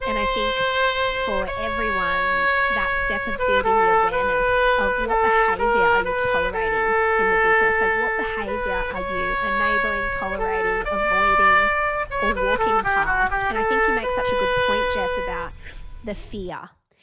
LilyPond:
\new Staff \with { instrumentName = "oboe" } { \time 4/4 \tempo 4 = 124 c''2. cis''4~ | cis''2. b'8 a'8~ | a'8 b'2 a'4 ais'8~ | ais'8 b'4 a'2~ a'8~ |
a'4. b'4 cis''4.~ | cis''4. a'4 d''4.~ | d''4 cis''8 b'8 a'8 g'8 fis'8 g'8 | a'4 b'2. | }